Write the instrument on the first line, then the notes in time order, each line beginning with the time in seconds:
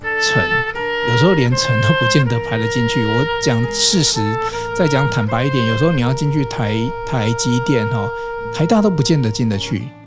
oboe
0.03 A4
0.73 A#4
1.51 C5
2.25 A#4
4.14 A4
4.51 A#4
5.27 C5
6.01 A#4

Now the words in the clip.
城，有时候连城都不见得排得进去。我讲事实，再讲坦白一点，有时候你要进去台台积电哈，台大都不见得进得去，